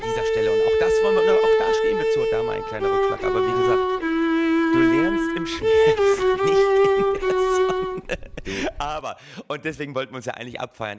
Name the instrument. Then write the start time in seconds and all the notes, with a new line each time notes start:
violin
0.00 A4
2.78 G4
3.21 F#4
4.01 E4
5.61 A4
5.97 G4
6.18 F#4
6.38 G4
7.21 F#4